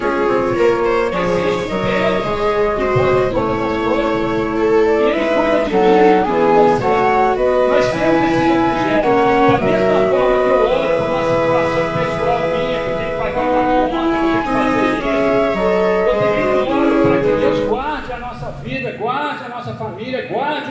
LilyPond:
<<
  \new Staff \with { instrumentName = "flute" } { \time 4/4 \tempo 4 = 108 cis''2. dis''4~ | dis''2 cis''2~ | cis''8. d''8 e''4 fis''4 gis''8.~ | gis''16 fis''4 dis''4 gis''4.~ gis''16~ |
gis''16 fis''4 e''4 dis''4 e''8.~ | e''1 | fis''4 gis''2 e''4 | dis''2 cis''4 b'4 | }
  \new Staff \with { instrumentName = "viola" } { \time 4/4 gis'4 ais'8 c''8 cis''2~ | cis''4 c''4 cis''2~ | cis''16 a'4 b'4 a'4 gis'8.~ | gis'16 cis''4 b'2~ b'8.~ |
b'16 cis''4 ais'4 b'4.~ b'16~ | b'1~ | b'4. cis''8 dis''4 cis''4~ | cis''4 c''4 gis'2 | }
  \new Staff \with { instrumentName = "viola" } { \time 4/4 f'2 gis'4 ais'4 | gis'4 fis'4 e'2~ | e'2~ e'16 dis'4 b8.~ | b16 fis'2 e'4. dis'16~ |
dis'16 cis'4 fis'2 gis'8.~ | gis'1 | dis'4 e'4 dis'4 gis'4 | a'4 gis'8 fis'8 e'4 dis'4 | }
  \new Staff \with { instrumentName = "bassoon" } { \time 4/4 cis'8 c'8 ais4 f4 fis4 | gis2 a2~ | a4~ a16 gis4 fis4 e8.~ | e16 a4 b4 e4 e'8.~ |
e'16 ais4 fis4 b4 e8.~ | e1 | b4 e'4 c'4 cis'4 | fis4 gis4 cis'4 gis4 | }
>>